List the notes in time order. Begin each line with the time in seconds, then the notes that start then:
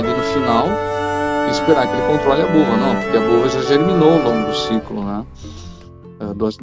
0.00 E4 A4 E5
0.06 C#4
0.64 D4 F#5
1.55 C#4
1.83 B3 B4
2.14 A3
2.42 G3 E5
3.01 A3 C#4 A4
3.63 D3 F#4 D5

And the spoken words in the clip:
ali no final e esperar que ele controle a buva, não, porque a buva já germinou ao longo do ciclo, né? É,